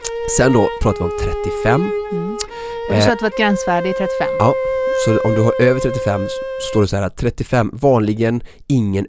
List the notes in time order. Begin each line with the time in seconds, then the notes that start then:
0.00 A#4
0.81 G#4
2.48 A#4
3.31 C5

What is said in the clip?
Sen då pratar vi om 35. Mm. Och du sa eh, att det var ett gränsvärde i 35? Ja, så om du har över 35 så står det så här att 35, vanligen ingen